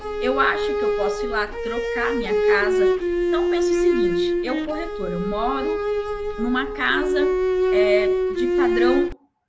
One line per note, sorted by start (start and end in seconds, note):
0.00 1.48 G#4
1.52 2.25 A#4
2.25 2.61 G#4
2.61 2.98 F#4
2.99 4.47 F4
4.47 4.65 D#4
4.69 6.89 G#4
6.89 8.35 F#4
8.35 9.09 F4